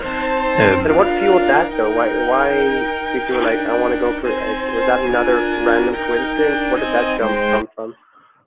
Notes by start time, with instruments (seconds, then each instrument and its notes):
0.00 cello C4, viola D#4, violin C5 A5
0.85 cello D4, viola F4, violin A#4 F5
1.68 viola D#4, cello D#4, violin G5
3.39 cello D4
4.21 cello C4, violin C5 G#5
5.09 cello D4, viola F4, violin A#4
5.93 viola D#4, cello D#4, violin G5
6.37 cello D4
6.75 cello C4, violin D#5 G#5
7.20 cello G#3, violin C5 G5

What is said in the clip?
Um, and what fueled that though? Why why did you like I want to go for like was that another random coincidence? Where did that jump come from?